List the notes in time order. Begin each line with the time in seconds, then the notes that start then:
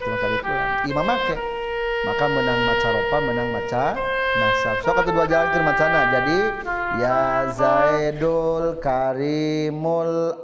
0.00 B4
0.42 G4
0.89 C5
1.35 A#4
3.95 C5
4.83 A#4
5.05 A4
5.29 G4
6.64 F4
7.08 E4
7.57 D4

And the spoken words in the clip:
teu maka lam imam make. Maka menang maca ropa menang maca nasab. Sok atuh dua jalan keur macana. Jadi ya zaidul karimul